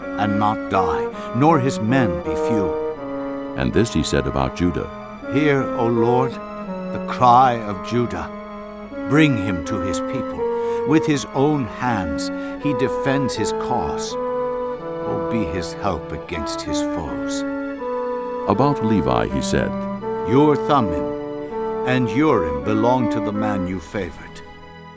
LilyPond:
\new Staff \with { instrumentName = "bassoon" } { \time 4/4 \tempo 4 = 81 cis'4 ais8 gis8 fis8 f8 dis4 | cis4 gis2 cis'8 c'8 | ais8 gis8 fis4 gis2 | cis'4 c'4 ais4 gis4 |
cis'4 b4 a4 b4 | e2 e'8 d'8 cis'4 | b4 a4 g4 a4 | d4 a4 b8 cis'8 d'8 c'8 | }